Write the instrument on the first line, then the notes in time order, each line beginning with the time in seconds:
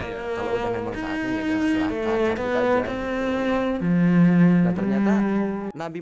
cello
0.00 A#3
0.94 D#4
1.89 A3
2.36 B3
2.86 C4
3.80 F3
4.76 G3